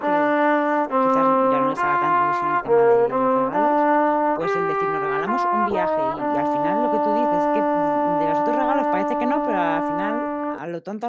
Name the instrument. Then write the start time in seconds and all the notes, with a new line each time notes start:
trombone
0.01 D4
0.89 C4
1.76 F4
2.65 A#3
3.09 C4
3.52 D4
4.40 G4
5.26 F4
5.73 D#4
6.18 D4